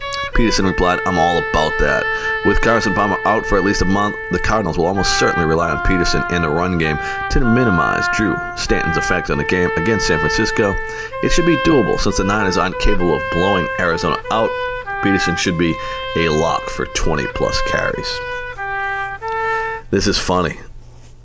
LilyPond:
\new Staff \with { instrumentName = "oboe" } { \time 4/4 \tempo 4 = 97 cis''8 b'8 a'2.~ | a'1 | g'4 f'2 g'4 | f'2 g'4 a'4~ |
a'2 c''4. b'8 | a'8 b'8 c''4. a'8 b'4 | g'4 c''2~ c''8 b'8 | c''4 b'4 g'4 a'4 | }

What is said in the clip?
Peterson replied, I'm all about that. With Carson Palmer out for at least a month, the Cardinals will almost certainly rely on Peterson in the run game to minimize Drew Stanton's effect on the game against San Francisco. It should be doable since the Niners aren't capable of blowing Arizona out. Peterson should be a lock for 20 plus carries. This is funny.